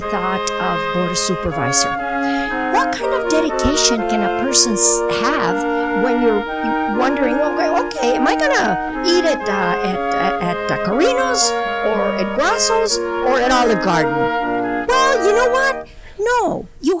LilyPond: <<
  \new Staff \with { instrumentName = "flute" } { \time 4/4 \tempo 4 = 121 dis''2. f''4~ | f''4 fis''8 f''8 dis''8 cis''8 dis''4 | f''4 d''16 cis''16 d''4. f''4~ | f''4 g''4 gis''2 |
g''4 fis''4 gis''4. fis''8 | f''4 dis''4 f''2 | dis''2 cis''4 dis''4 | f''2 dis''2 | }
  \new Staff \with { instrumentName = "oboe" } { \time 4/4 c''2. cis''4 | gis'2 ais'4 a'8 ais'8 | c''4 ais'2.~ | ais'1~ |
ais'2 gis'4 c''4 | cis''4 c''4 cis''2~ | cis''4 c''4 ais'8. gis'16 g'8 gis'8 | ais'4. gis'8 g'2 | }
  \new Staff \with { instrumentName = "clarinet" } { \time 4/4 gis'1 | cis'4 dis'4 g'8 f'8 fis'4 | f'2. d'4~ | d'4 dis'4 f'8 dis'8 f'4 |
dis'2. gis'4~ | gis'2. ais'4~ | ais'4 gis'4 f'4 dis'4~ | dis'4 d'4 ais2 | }
  \new Staff \with { instrumentName = "bassoon" } { \time 4/4 gis2. cis4 | cis'4 c'4 ais4 c'8 ais8 | a4 ais2.~ | ais4 dis'4 d'2 |
dis'2 c'4 gis4 | cis'4 gis4 cis'8 c'8 ais8 gis8 | g4 gis4 ais4 c'4 | ais4 ais,4 dis2 | }
>>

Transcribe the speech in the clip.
thought of board of supervisor what kind of dedication can a person have when you're wondering, well, okay, am I going to eat at, uh, at, at, at Carino's or at Grasso's or at Olive Garden? Well, you know what? No, you